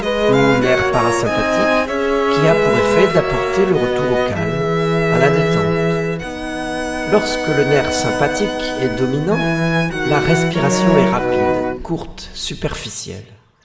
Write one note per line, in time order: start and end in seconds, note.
0.00 0.62 G#3
0.00 0.63 G#4
0.00 0.64 B4
0.00 0.32 D#5
0.32 0.61 F5
0.61 1.26 A#3
0.61 0.96 F#4
0.61 1.23 C#5
0.61 0.91 F#5
0.93 1.26 F4
0.93 1.23 A#5
1.23 1.89 C4
1.23 1.85 D#4
1.23 1.85 D#5
1.23 1.87 G#5
1.85 2.49 C#4
1.85 3.07 G#4
1.85 2.48 C#5
1.85 3.72 E5
2.48 3.10 G#3
2.48 3.10 B4
3.07 3.68 A#3
3.07 4.31 F#4
3.14 3.75 C#5
3.68 4.30 B3
3.68 4.35 D#5
3.75 10.54 B4
4.35 6.21 E3
4.35 6.20 G#4
4.35 6.18 E5
6.18 9.28 B3
6.18 9.28 D#4
6.18 9.27 F#5
9.28 9.90 E3
9.28 9.89 E4
9.28 9.90 G#5
9.89 10.23 D#3
9.89 10.51 F#4
9.89 10.52 F#5
10.25 10.54 E3
10.52 11.16 F#3
10.52 10.68 E4
10.52 11.15 A#4
10.52 11.15 C#5
10.68 10.82 D#4
10.82 11.13 E4
11.15 11.78 B2
11.15 11.77 D#4
11.15 11.76 F#4
11.15 11.78 B4